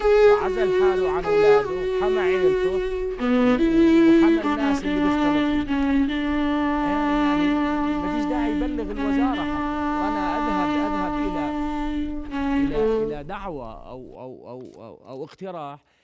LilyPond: \new Staff \with { instrumentName = "viola" } { \time 4/4 \tempo 4 = 146 gis'4 fis'2 gis'4 | fis'2.~ fis'8. b16~ | b8. e'2 d'8 cis'8 d'16~ | d'4.~ d'16 cis'4 d'4~ d'16~ |
d'1~ | d'4.~ d'16 cis'4 d'4~ d'16~ | d'1~ | d'2 cis'4 a4 | }